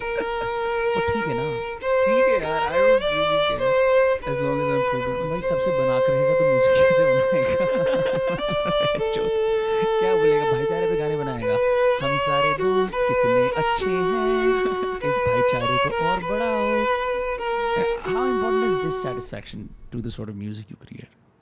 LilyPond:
\new Staff \with { instrumentName = "violin" } { \time 4/4 \tempo 4 = 100 ais'2. c''4 | ais'8 c''8 d''4 c''4 b'4~ | b'4 c''2.~ | c''2 d''4 a'4~ |
a'2. b'4 | cis''4 fis'8 b'4 ais'8 fis'4~ | fis'4 b'4 cis''8 ais'8 b'4~ | b'4 ais'4 fis'2 | }